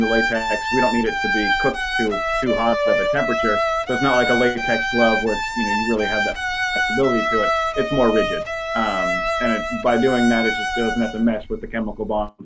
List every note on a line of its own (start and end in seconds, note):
0.00 0.34 G5
0.34 1.05 A5
1.06 1.73 G5
1.73 2.09 F#5
2.10 2.45 E5
2.46 3.16 D5
3.16 3.86 E5
3.86 4.56 F#5
4.57 5.26 G5
5.26 5.96 A5
5.98 6.33 G5
6.35 7.02 F#5
7.02 7.73 E5
7.73 8.44 D#5
8.45 9.85 E5
9.85 11.26 F#5